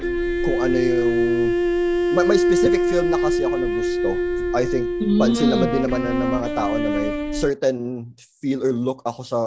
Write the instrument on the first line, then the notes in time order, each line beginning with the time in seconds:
viola
0.00 F4
5.34 A#3
5.89 C4
6.43 D4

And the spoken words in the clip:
kung ano yung may, may specific film na kasi ako na gusto. I think mm. pansin naman din naman ng mga tao na may certain feel or look ako sa